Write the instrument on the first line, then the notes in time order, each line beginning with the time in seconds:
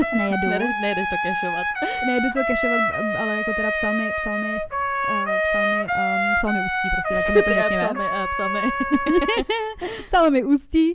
trumpet
0.00 E5
0.31 F#5
0.59 G#5
1.75 F#5
2.35 E5
2.91 D#5
4.70 C#5
5.25 D#5
5.87 F5
6.46 F#5
7.04 D#5
7.94 C#5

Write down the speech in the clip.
Nejedu. nejedeš, nejedeš to kešovat. Nejedu to kešovat, ale jako teda psal mi, psal mi uh, psal mi, um, psal mi ústí, prostě tak to řekněme. Psal mi, uh, psal mi. psal mi ústí.